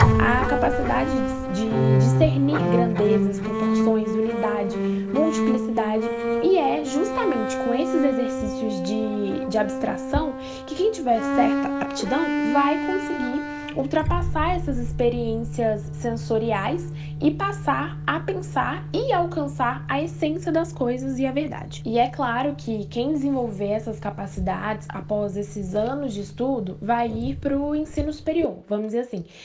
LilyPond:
\new Staff \with { instrumentName = "double bass" } { \time 4/4 \tempo 4 = 70 a8 b8 c'4 c4 f8 g8 | a4 ais8 g8 a4 ais4 | c'1~ | c'4 cis'4 d'2 |
d1~ | d1~ | d1~ | d1 | }